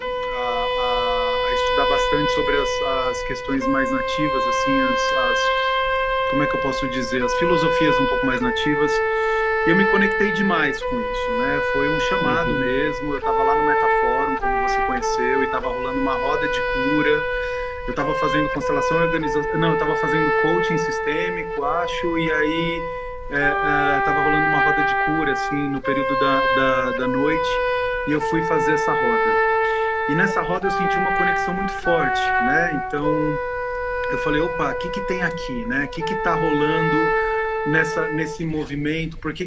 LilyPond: \new Staff \with { instrumentName = "oboe" } { \time 4/4 \tempo 4 = 50 b'2. c''4~ | c''2 b'4 a'4~ | a'4 b'2 a'4 | g'8 a'8 b'2 c''8 b'8 |
a'2 b'4. g'8~ | g'4. c''4 b'4 a'8~ | a'4. g'4 fis'4 b'8~ | b'2 a'2 | }